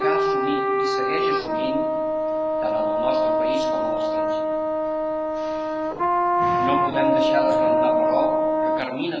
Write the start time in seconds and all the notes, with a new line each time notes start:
0.00 G4
1.43 D#4
5.98 F4
6.92 D#4